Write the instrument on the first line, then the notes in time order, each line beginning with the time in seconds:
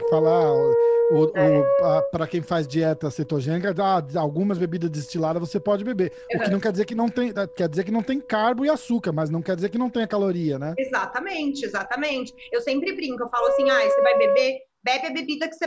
horn
0.00 A#4
1.34 C#5
2.13 B4
13.38 C#5